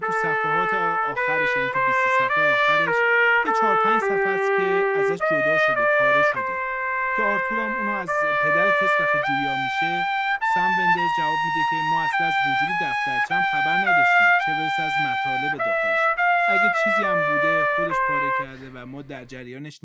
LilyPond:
\new Staff \with { instrumentName = "trumpet" } { \time 4/4 \tempo 4 = 104 a'2 b'4 c''4 | d''4 ais'4 a'4 g'4~ | g'4 dis''4 d''4 c''4~ | c''2 d''2 |
g''2 a''4 ais''4~ | ais''4 g''4 gis''4 g''4 | f''4 g''2 e''4 | f''4 e''8 d''4. c''4 | }